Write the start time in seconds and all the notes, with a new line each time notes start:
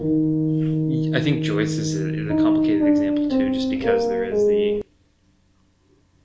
0.00 D#3
2.29 D#4
2.80 D4
3.29 C4
3.83 A#3
4.30 G#3